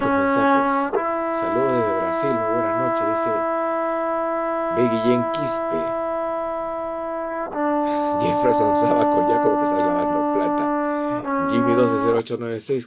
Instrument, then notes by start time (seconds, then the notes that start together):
trombone
0.00 C#4
0.95 E4
7.53 D4
11.22 C#4